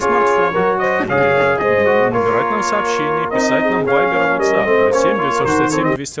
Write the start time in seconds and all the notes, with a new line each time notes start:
0.00 C#4 F4 G#4 C#5
0.51 F#3 F#4 A#4
0.78 C5 D#5
1.07 C#3 G#4 C#5 F5
1.58 G#3 C5 D#5
1.85 F#4
2.11 A#3 F4 A#4 C#5
3.30 C4 D#4 D#5
3.61 G#4
3.84 C#4 F5
4.11 A#3 C#5
4.38 G3 A#4 D#5
4.64 A3 C4 C5
4.90 A#3 C#4 C#5
5.17 F4 A#4
5.43 D#3 F#4 C5
5.69 C4 A4 C#5
5.83 G4 D#5